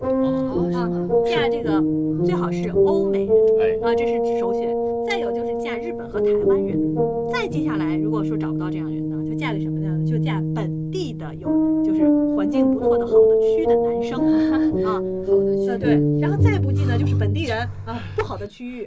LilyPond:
\new Staff \with { instrumentName = "tuba" } { \time 4/4 \tempo 4 = 110 c'4 f4 ais4 dis4 | f4 g4 a4 ais4~ | ais2.~ ais16 gis8 g16~ | g16 dis8 ais4 dis2~ dis16~ |
dis1~ | dis4 dis'4 d'4 c'8 ais8 | a4 ais4 dis'4 fis4 | g4 d4 g,2 | }